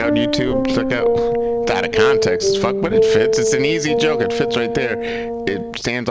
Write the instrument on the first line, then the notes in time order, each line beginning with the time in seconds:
tuba
0.00 D4
0.50 C4
0.98 A#3
1.93 A3
2.41 G3
2.90 A3
3.86 A#3